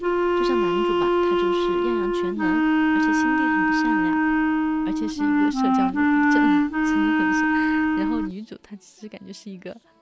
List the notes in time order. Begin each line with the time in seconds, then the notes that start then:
0.00 F4
2.35 D#4
5.15 D4
5.52 C4
5.92 D4
6.69 D#4